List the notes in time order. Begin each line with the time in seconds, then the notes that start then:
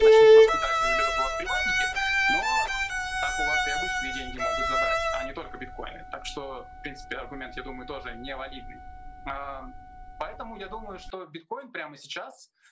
0.00 A4
0.48 E5
1.45 F#5
1.95 G5
2.42 A5
2.67 G5
2.89 F#5
4.38 E5
5.32 F#5